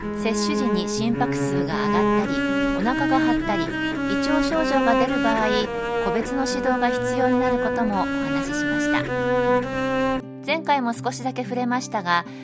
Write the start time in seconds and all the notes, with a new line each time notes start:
0.01 G#3
1.13 C#3
1.71 G#3
2.24 C#4
2.83 D#4
3.40 E4
3.69 D#4
3.95 C#4
4.54 C4
5.08 C#4
5.39 B3
5.64 A#3
6.25 B3
7.93 C#4
8.48 D4
9.07 B3
9.63 C4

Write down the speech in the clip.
摂取時に心拍数が上がったりお腹が張ったり胃腸症状が出る場合個別の指導が必要になることもお話ししました。前回も少しだけ触れましたが